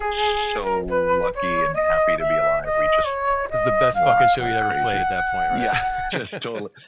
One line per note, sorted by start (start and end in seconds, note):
0.00 0.62 G#4
0.62 0.84 A#4
0.89 1.33 B4
1.34 1.74 C#5
1.74 2.18 D#5
2.19 2.63 E5
2.63 3.04 D#5
3.04 3.48 C#5
3.50 3.93 D#5
3.93 4.37 F5
4.38 6.12 F#5